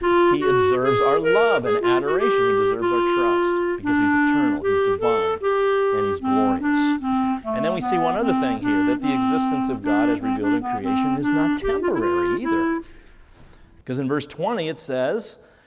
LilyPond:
\new Staff \with { instrumentName = "clarinet" } { \time 4/4 \tempo 4 = 150 f'4 fis'4 gis'4 ais'4 | gis'8 f'8 fis'8 g'4. f'4~ | f'4. d'2 g'8~ | g'8 a'4 g'2 c'8~ |
c'8 d'4 c'4 a4 b8~ | b8 c'4 d'4 c'4.~ | c'8 d'4 c'8 d'8 b8 c'4 | d'4 g'8 f'16 e'16 f'4 e'4 | }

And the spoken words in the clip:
He observes our love and adoration. He deserves our trust because He's eternal, He's divine, and He's glorious. And then we see one other thing here that the existence of God as revealed in creation is not temporary either. Because in verse 20 it says,